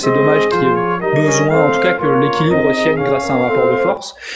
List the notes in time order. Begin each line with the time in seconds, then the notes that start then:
0.00 G#3 C4 G#4 D#5
0.50 F3 F4 C5
0.75 C#5
0.99 G3 D#4 A#4 D#5
1.24 C#4
1.49 A3 C4 C5 F5
1.98 A#3 F4 A#4 C#5
2.47 C4 D#4 D#5
2.74 G#4
2.96 C#4 F5
3.22 A#4
3.46 A3 C4 C5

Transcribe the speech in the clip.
c'est dommage qu'il y ait besoin, en tout cas que l'équilibre tienne grâce à un rapport de force.